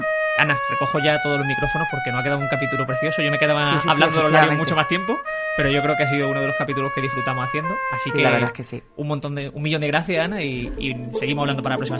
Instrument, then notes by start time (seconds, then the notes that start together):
trumpet
0.00 D#5
0.47 C#5
0.96 F#5
1.42 G#5
1.90 F#5
2.39 E5
2.87 D#5
3.59 C#5
5.24 D#5
5.71 F5
6.20 D#5
6.69 C#5
7.63 C5
8.08 A#4